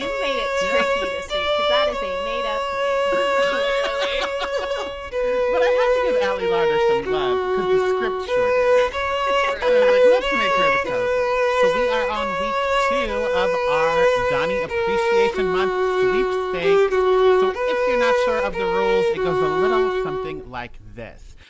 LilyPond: \new Staff \with { instrumentName = "violin" } { \time 4/4 \tempo 4 = 94 cis''2 d''4 cis''4~ | cis''1 | b'2 ais'4 fis'4~ | fis'4 b'4 cis''4 b'4 |
cis''4 b'2 cis''4~ | cis''8 b'2~ b'8 ais'4 | fis'2 g'8 fis'4 b'8~ | b'4 ais'4 fis'2 | }